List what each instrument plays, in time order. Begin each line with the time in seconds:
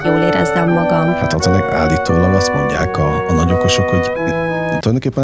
0.00 tuba D4, trombone A4, horn D5, trumpet F#5
0.36 tuba C#4
0.67 tuba B3, trombone D4, trumpet G5
1.05 trombone E4
1.38 tuba A#3, trombone F#4, horn C#5, trumpet F#5
2.05 tuba B3, horn B4, trumpet D5
2.75 tuba F#3, horn A#4, trumpet C#5
3.46 tuba B3, horn B4, trumpet D#5
4.14 tuba E3, trombone E4, trumpet G#5
4.49 trombone D#4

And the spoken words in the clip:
jól érezzem magam. Hát az a állítólag azt mondják a, a nagyokosok, hogy tulajdonképpen